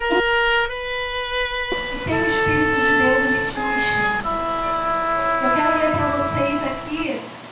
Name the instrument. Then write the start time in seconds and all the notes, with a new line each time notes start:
oboe
0.00 A#4
0.69 B4
2.10 A4
3.55 G#4
4.23 E4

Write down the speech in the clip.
E sem o Espírito de Deus a gente não enxerga. Eu quero ler para vocês aqui,